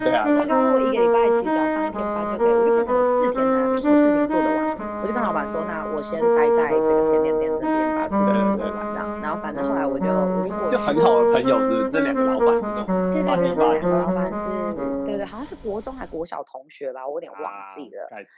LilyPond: \new Staff \with { instrumentName = "bassoon" } { \time 4/4 \tempo 4 = 126 dis'8 d'8 c'4 ais4 dis'4 | gis4 ais4 b4 c'4 | d'4 dis'4 gis2~ | gis4 ais4 dis2 |
dis'4 g4 gis2 | cis4 fis4 gis4 ais4 | c'4 cis'8 c'8 ais8 gis8 fis4 | f8 dis8 f8 fis8 gis4 cis4 | }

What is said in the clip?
对啊。换句话说，我一个礼拜其实只要上一天班就可以，我就变成我四天拿名，因为我事情做得完，我就跟老板说，那我先待在这个甜点店这边把事情做完这样。然后反正后来我就我就过去。就很好的朋友是不是？这两个老板是那种。对对对，那两个老板是，对对，好像是国中还国小同学吧，我有点忘记了。